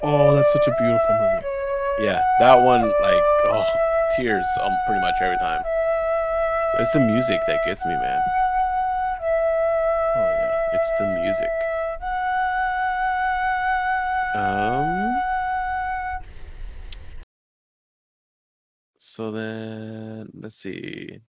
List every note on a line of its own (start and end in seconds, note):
0.00 0.70 D5
0.70 1.40 E5
1.41 2.11 C#5
2.11 2.82 F#5
2.82 3.51 D5
3.51 4.22 E5
4.26 5.63 F#5
5.63 7.75 E5
7.78 9.18 F#5
9.18 11.99 E5
11.99 16.23 F#5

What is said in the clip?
oh that's such a beautiful movie Yeah, that one, like, oh, tears um, pretty much every time. It's the music that gets me, man. oh yeah It's the music. Um. So then, let's see.